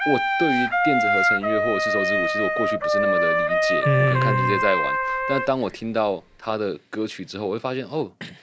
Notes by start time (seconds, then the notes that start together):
0.00 G5
0.71 F5
1.42 D#5
2.81 D5
3.48 D#5
3.82 D5
4.14 C5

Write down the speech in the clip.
我对于电子合成音乐或者是手指舞，其实我过去不是那么的理解，嗯。我可能看 DJ 在玩，但当我听到他的歌曲之后，我会发现哦。